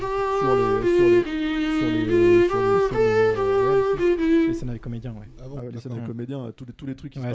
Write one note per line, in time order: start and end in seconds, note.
0.00 0.82 G4
0.82 1.23 F4
1.25 2.08 D#4
2.09 2.49 F4
2.49 2.90 G4
2.94 3.35 A4
3.35 3.97 G4
3.98 4.17 F4
4.17 4.59 E4